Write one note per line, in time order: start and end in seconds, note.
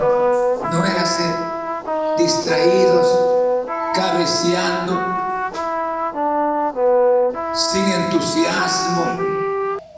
0.00 0.59 B3
0.63 1.85 E4
1.85 2.45 D#4
2.45 3.67 B3
3.67 4.90 E4
4.91 5.52 F#4
5.53 6.14 E4
6.14 6.73 D4
6.73 7.33 B3
7.33 8.55 E4
8.58 9.17 F#4
9.17 9.78 G4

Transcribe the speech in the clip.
No era ser distraídos cabeceando, sin entusiasmo.